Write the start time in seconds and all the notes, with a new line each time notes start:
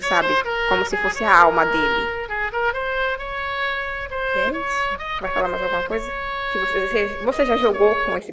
0.01 C#5
0.21 C5
0.44 A#4
0.91 G#4
1.14 C#5
1.38 A#4
2.29 G#4
2.52 A#4
2.73 C5
3.18 C#5
4.10 C5
4.52 C#5
4.98 D#5
5.23 C#5
5.43 C5
5.90 C#5
7.31 D#5
7.73 C#5